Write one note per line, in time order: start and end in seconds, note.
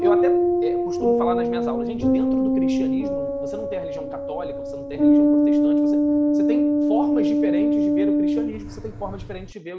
0.00 1.00 F4
1.00 2.00 A#3
2.01 2.99 C4
2.99 4.98 C#4
4.98 8.48 D4